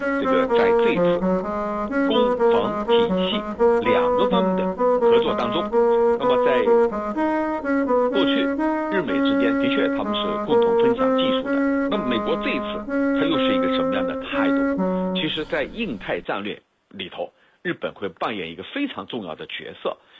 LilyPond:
\new Staff \with { instrumentName = "bassoon" } { \time 4/4 \tempo 4 = 126 cis'8 c'8 ais4 f8 fis8 gis4 | cis'8 b8 ais8 gis8 ais8 fis8 gis8 ais8 | b4 fis4 b8 ais8 gis4 | ais4 b4 ais8 gis8 dis'4 |
cis'8 b8 cis'4 dis'4 cis'4~ | cis'4 gis4 ais4 c'4 | cis'4 gis2 cis'4 | c'2 cis'4 fis4 | }